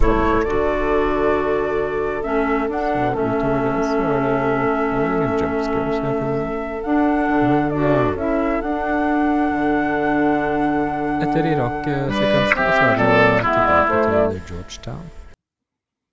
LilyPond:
<<
  \new Staff \with { instrumentName = "flute" } { \time 4/4 \tempo 4 = 134 cis''4 d''2.~ | d''4 e''4 fis''4 e''4~ | e''1~ | e''2.~ e''16 fis''8.~ |
fis''4~ fis''16 d''4 e''4 fis''8.~ | fis''1~ | fis''2. d''4 | e''4 d''4 e''8 d''8 c''8 d''8 | }
  \new Staff \with { instrumentName = "oboe" } { \time 4/4 a'1~ | a'1~ | a'1~ | a'1~ |
a'1~ | a'1~ | a'2. b'4 | g'4 a'4 e'2 | }
  \new Staff \with { instrumentName = "clarinet" } { \time 4/4 e'4 fis'2.~ | fis'4 cis'4 d'4 cis'4~ | cis'1~ | cis'2.~ cis'16 d'8.~ |
d'4~ d'16 fis'4 e'4 d'8.~ | d'1~ | d'1 | c'2 b4 a4 | }
  \new Staff \with { instrumentName = "bassoon" } { \time 4/4 a4 d2.~ | d4 a4 d'4 a4~ | a1~ | a2.~ a16 d'8.~ |
d'16 d4 d'4 cis'4 d'8.~ | d'4~ d'16 d2~ d8.~ | d2. g4 | c'4 fis4 gis4 a4 | }
>>